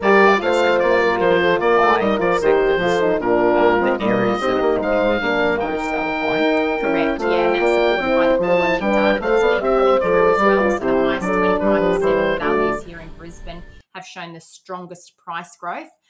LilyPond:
<<
  \new Staff \with { instrumentName = "oboe" } { \time 4/4 \tempo 4 = 150 d''4 f''4 d''4 c''4 | d''4 dis''8 d''8 c''2 | ais'2 dis''2 | f''2 g''2~ |
g''2 f''8 g''4.~ | g''4 a''4 g''4 f''4 | e''4 d''2 c''4 | d''4 b'4 c''4 d''4 | }
  \new Staff \with { instrumentName = "horn" } { \time 4/4 ais'4 c''4. ais'4 a'8 | ais'2. a'4 | f'2 dis'8 f'8 g'4 | c''4 ais'2.~ |
ais'2 c''4 d''4 | c''2 b'4 c''8 d''8 | e''8 c''4. b'4 g'4 | a'4 g'2 fis'4 | }
  \new Staff \with { instrumentName = "horn" } { \time 4/4 g'4 f'2.~ | f'4 dis'8 f'8 g'4 f'8 dis'8 | d'4. c'8 ais4 dis'4~ | dis'4 d'4 dis'2~ |
dis'4 e'4 f'2 | e'4 f'8 e'8 d'4 a'4 | g'4 a'4 g'8 f'8 e'4 | d'2 g4 a4 | }
  \new Staff \with { instrumentName = "bassoon" } { \time 4/4 g4 a4 ais4 f4 | ais8 a8 g8 f8 dis4 f4 | ais,4 ais8 gis8 g4 c'8 ais8 | gis4 ais4 dis2 |
dis'4 cis'4 a4 ais4 | c'4 f4 g4 a8 b8 | c'4 f4 g4 c4 | fis4 g8 f8 e4 d4 | }
>>